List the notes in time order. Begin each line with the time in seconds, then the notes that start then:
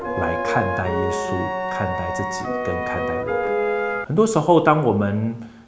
0.00 B3 F4 C#5 G#5
0.44 A#3
0.82 G#3 F#4 A#5
1.25 F#3
2.43 B3 B4 D#5
3.25 A#3 G#4 F5
3.42 G#3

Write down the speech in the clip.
来看待耶稣，看待自己，跟看待我们。很多时候，当我们